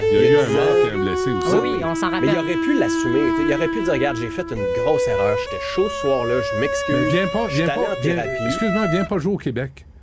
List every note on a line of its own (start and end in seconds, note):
0.00 0.45 A4
0.47 0.92 G#4
0.93 1.82 F#4
1.82 4.55 E4
4.56 5.45 B4
5.45 8.18 C#5
8.24 9.09 E5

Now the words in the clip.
ans. Il y a eu un 10 mort et un blessé aussi. Oui, on s'en rappelle. Mais il aurait pu l'assumer. Il aurait pu dire Regarde, j'ai fait une grosse erreur. J'étais chaud ce soir-là. Je m'excuse. Mais viens pas, Je suis viens allé pas, en viens- thérapie. excuse-moi, viens pas jouer au Québec.